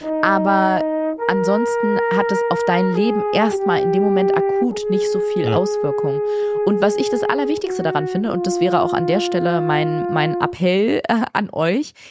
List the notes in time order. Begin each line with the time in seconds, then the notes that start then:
0.01 D#4
1.18 A#4
2.94 G#4
3.50 G4
4.71 G#4
7.64 F#4
8.24 F4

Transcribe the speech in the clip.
Aber ansonsten hat es auf dein Leben erstmal in dem Moment akut nicht so viel Ja. Auswirkungen. Und was ich das Allerwichtigste daran finde, und das wäre auch an der Stelle mein, mein Appell äh, an euch,